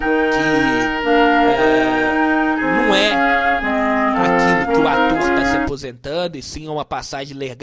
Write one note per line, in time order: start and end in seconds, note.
0.00 1.03 D#3
0.00 1.02 D#4
0.00 2.56 A#4
0.00 1.02 G5
1.02 1.55 A#3
1.02 1.54 D4
1.02 1.56 F5
1.56 2.06 D#3
1.56 3.10 D#4
1.56 2.55 G5
2.06 2.58 D#4
2.55 3.06 C4
2.55 4.11 G#4
2.55 3.07 G#5
3.06 3.58 C#4
3.06 3.61 C#4
3.06 3.61 F5
3.61 4.14 G#3
3.61 4.64 C4
3.61 4.14 D#5
4.13 4.66 F3
4.13 4.65 A4
4.13 5.68 F5
4.64 4.90 A#3
4.64 4.90 C#4
4.64 5.14 A#4
4.90 5.16 C4
4.90 5.16 D#4
5.14 5.68 C#4
5.14 5.42 F4
5.14 5.65 G#4
5.45 5.68 D#4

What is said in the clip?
que é, não é aquilo que o ator está se aposentando, e sim uma passagem